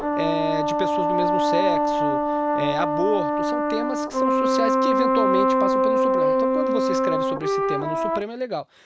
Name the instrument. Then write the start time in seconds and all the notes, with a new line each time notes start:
trombone
0.00 D4
4.11 C4
7.40 G4
7.80 E4